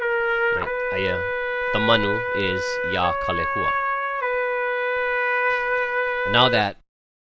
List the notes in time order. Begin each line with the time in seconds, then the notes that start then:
0.00 A#4
0.65 B4
3.01 C#5
4.21 B4